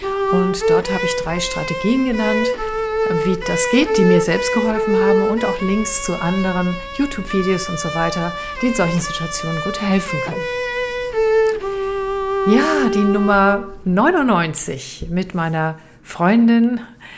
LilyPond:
\new Staff \with { instrumentName = "viola" } { \time 4/4 \tempo 4 = 140 g'4. a'8 b'4 c''4~ | c''4 b'4 a'2 | b'4 a'4 b'4 a'4~ | a'8 b'8 cis''2.~ |
cis''4 d''2. | c''4 d''2~ d''8 c''8 | b'2 a'4 g'4~ | g'1 | }